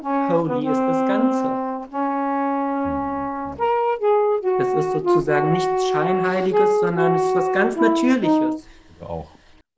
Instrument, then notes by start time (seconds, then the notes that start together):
saxophone
0.00 C#4
0.46 B3
0.62 C4
1.88 C#4
3.58 A#4
3.98 G#4
4.40 F#4
5.02 F4
5.24 F#4
6.49 G#4
6.92 F#4
7.73 E4
8.19 D#4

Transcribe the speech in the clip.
holy ist das Ganze. Mhm. Das ist sozusagen nichts Scheinheiliges, sondern es ist was ganz Natürliches. Oder auch